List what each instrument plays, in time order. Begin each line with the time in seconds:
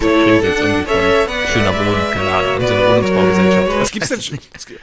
0.00 cello A3, viola E4, violin A4 C#5
0.42 viola D4, cello D4, violin F#5
0.85 cello C#4, viola A4, violin C#5 E5
1.26 cello B3, viola B4, violin D5 F#5
1.50 cello A3
1.72 cello G#3, violin E5
2.15 cello A#3, viola F#4, violin C#5
2.58 cello B3, violin B4 D5
3.01 cello F#3, violin A#4 C#5
3.66 cello G#3, violin B4